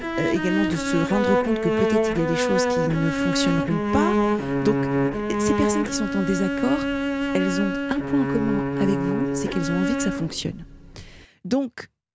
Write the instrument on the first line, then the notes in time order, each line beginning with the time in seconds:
cello
0.00 E4
0.35 D#4
0.75 C#4
1.09 B3
1.45 A3
2.16 B3
2.93 C#4
3.68 G#3
4.39 C#3
5.12 G#3
5.86 C#4
8.00 C#3
9.51 C#4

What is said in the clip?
euh, également de se rendre compte que peut-être il y a des choses qui ne fonctionneront pas. Donc, ces personnes qui sont en désaccord, elles ont un point en commun avec vous, c'est qu'elles ont envie que ça fonctionne. Donc,